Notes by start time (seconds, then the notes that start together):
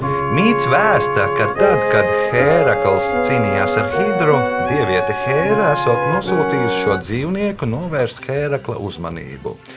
0.00 C#3 F4 G#4 C#5
1.54 G#3 G#4 C5 D#5
2.33 C#4 C#5 F5
3.12 B3
3.91 A#3 F#4 F#5
4.30 B3
4.66 C#4 G#5
5.44 C#3 F4
5.85 B4
6.24 F#3 C#4 A#4 F#5